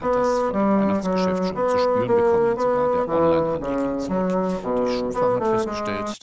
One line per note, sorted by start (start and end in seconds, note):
0.01 0.52 B3
0.52 1.03 G3
1.03 1.54 F#3
1.54 2.05 B3
2.07 2.55 A#3
2.55 3.06 B3
3.06 3.57 E3
3.60 4.08 C#3
4.08 4.59 F#3
4.62 5.13 B2
5.13 5.38 B3
5.38 5.64 A3
5.65 6.14 G#3